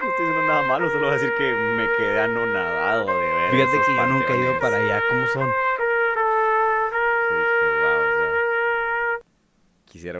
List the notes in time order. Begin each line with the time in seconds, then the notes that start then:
0.00 C5
0.79 A#4
3.07 C5
4.60 A#4
5.40 C5
5.79 A#4
6.15 A4
6.92 A#4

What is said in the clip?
No estoy diciendo nada malo, solo voy a decir que me quedé anonadado de ver Fíjate esos que yo nunca he ido para allá. ¿Cómo son? Yo dije, wow, o sea, quisiera